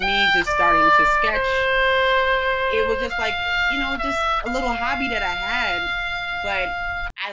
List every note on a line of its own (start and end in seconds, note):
0.00 0.44 G5
0.46 1.33 D5
1.33 3.09 C5
3.09 3.98 F5
3.98 4.42 E5
4.45 7.10 F5